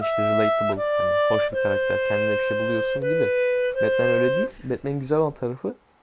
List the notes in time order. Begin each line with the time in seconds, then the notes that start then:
0.00 E5
0.75 D5
1.52 C5
3.00 B4
3.73 C5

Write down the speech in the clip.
işte relatable, hani hoş bir karakter, kendine bir şey buluyorsun gibi. Batman öyle değil. Batman'in güzel olan tarafı